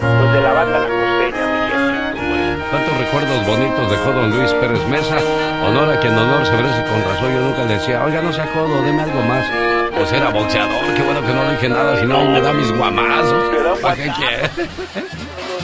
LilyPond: <<
  \new Staff \with { instrumentName = "oboe" } { \time 4/4 \tempo 4 = 139 ais'4. c''8 cis''4 dis''4 | f''8 fis''8 gis''4 g''2~ | g''4 f''2 g''4~ | g''1~ |
g''2.~ g''8 gis''8 | ais''4 gis''2 g''4 | gis''2 g''4 f''4 | dis''2 d''2 | }
  \new Staff \with { instrumentName = "oboe" } { \time 4/4 f'2 ais'4 gis'4~ | gis'4 ais'2. | c''2 ais'2~ | ais'1~ |
ais'1~ | ais'4 c''4 d''4 ais'4 | c''4 ais'2. | c''2 ais'2 | }
  \new Staff \with { instrumentName = "horn" } { \time 4/4 cis'4. dis'8 f'4 dis'4 | cis'8 dis'8 f'4 dis'2~ | dis'2 d'4 dis'4~ | dis'1~ |
dis'1 | f'4 dis'4 f'4 dis'4~ | dis'4 f'4 dis'4 d'4 | g'4 f'2. | }
  \new Staff \with { instrumentName = "double bass" } { \time 4/4 ais,4 ais2 c'4 | cis'4 d'4 dis'2 | c'4 gis4 ais4 dis4~ | dis1~ |
dis2. dis'4 | d'4 c'4 ais4 dis'8 d'8 | c'4 d'4 dis'4 ais4 | c'8 ais8 a4 ais2 | }
>>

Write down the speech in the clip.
pues de la banda La Costeña, mi jefe. Bueno, ¿cuántos recuerdos bonitos dejó don Luis Pérez Mesa? Honor a quien honor se merece con razón, yo nunca le decía, oiga, no sea codo, deme algo más. Pues era boxeador, qué bueno que no le dije nada, si no, ahí me da mis guamazos. ¿Qué quiere?